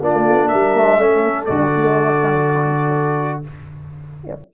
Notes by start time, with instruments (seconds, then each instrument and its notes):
0.00 tuba A#3, trombone D4, horn F4, trumpet D5
0.23 tuba A3
0.48 tuba G3, horn A#4, trumpet E5
0.98 tuba A3, trombone C#4, horn A4
1.45 tuba D3, trombone F#4, trumpet D5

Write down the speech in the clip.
to move uh, into European countries. Yes,